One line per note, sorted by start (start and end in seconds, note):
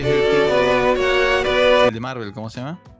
0.00 0.24 D4
0.00 1.89 F#4
0.00 0.50 A4
0.00 0.98 D5
0.25 0.48 C#4
0.48 0.96 B3
0.48 0.94 B4
0.94 1.44 A#3
0.94 1.42 C#5
0.94 1.44 F#5
1.42 1.89 B3
1.42 1.89 B4
1.42 1.89 D5